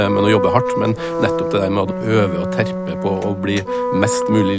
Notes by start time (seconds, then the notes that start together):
0.00 B3
0.95 E3
1.84 F#3
3.64 B3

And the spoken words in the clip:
men å jobbe hardt. Men nettopp det der med å øve og terpe på å bli mest mulig